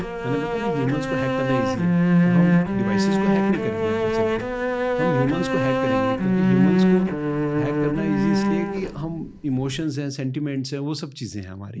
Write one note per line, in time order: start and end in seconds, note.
0.00 0.88 A#3
0.89 1.77 C4
1.77 2.66 F3
2.66 3.54 G3
3.56 4.40 A3
4.40 5.28 B3
5.30 6.18 C4
6.18 7.06 F#3
7.11 7.94 D3
7.94 8.82 G3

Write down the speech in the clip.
मैंने बताया ना ह्यूमंस को हैक करना ईजी है तो हम डिवाइसेस को हैक नहीं करेंगे आगे चल के। हम ह्यूमंस को हैक करेंगे क्योंकि ह्यूमंस को हैक करना इजी इसलिए कि हम इमोशंस हैं सेंटिमेंट्स हैं वो सब चीज़ें हैं हमारी।